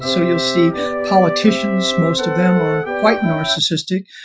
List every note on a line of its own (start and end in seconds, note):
0.00 0.73 C4
0.00 2.16 G4
0.00 0.72 C5
0.00 0.71 E5
0.72 1.44 B3
0.72 1.42 D5
0.72 1.45 D5
1.42 2.16 C4
1.42 2.85 C5
1.42 2.17 E5
2.17 2.52 B3
2.17 2.84 A4
2.17 2.86 F#5
2.53 2.85 A3
2.84 3.21 B3
2.84 3.20 G4
2.84 3.22 D5
2.84 3.57 G5
3.22 3.59 C#4
3.22 3.58 E4
3.22 3.58 E5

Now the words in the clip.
So you'll see politicians, most of them are quite narcissistic,